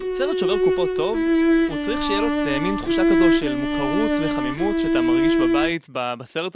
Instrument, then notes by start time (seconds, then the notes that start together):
viola
0.00 F#4
1.13 E4
1.70 D4
2.86 E4
3.42 D4
4.57 E4